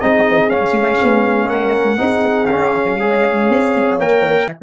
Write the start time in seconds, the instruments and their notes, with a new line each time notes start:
0.00 tuba C4, trombone D#4, horn G#4, trumpet D#5
0.49 tuba C#4, trombone C#4, trumpet F5
1.01 tuba B3
1.47 tuba A#3, horn A#4, trumpet F#5
1.97 tuba C4, trombone D#4, horn G#4
2.46 tuba C#4, trombone C#4, trumpet F5
2.99 trombone G#4, horn C#5
3.49 tuba C4
3.98 tuba A#3, trombone A#4, trumpet G5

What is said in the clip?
a couple of things. You might you might have missed a prior author, you might have missed an eligibility check,